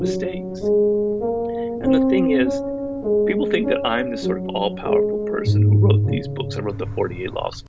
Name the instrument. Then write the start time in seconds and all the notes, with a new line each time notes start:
tuba
0.00 F#3
0.61 G#3
1.20 A#3
1.83 C4
2.44 C#4
3.03 G#3
3.63 C#4
4.22 F#3
4.86 G#3
5.45 G#2
6.06 C#3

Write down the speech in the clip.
mistakes. And the thing is, people think that I'm this sort of all powerful person who wrote these books. I wrote the 48 Laws of